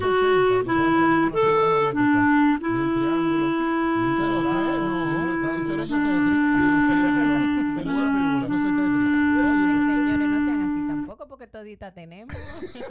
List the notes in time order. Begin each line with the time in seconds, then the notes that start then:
0.00 F#4
0.65 E4
1.32 A4
1.93 D4
2.61 E4
5.89 D4
7.82 C#4
8.45 D4